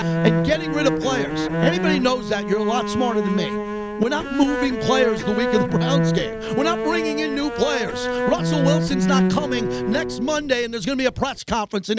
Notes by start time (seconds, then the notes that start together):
0.00 E3
0.53 D#3
1.04 C#3
1.28 D#3
1.50 E3
1.74 F#3
1.98 G#3
4.23 C#4
4.44 B3
4.70 A3
5.21 B3
5.69 E3
6.20 A3
7.39 A#3
7.91 B3
8.38 E3
8.90 F#3
9.37 B2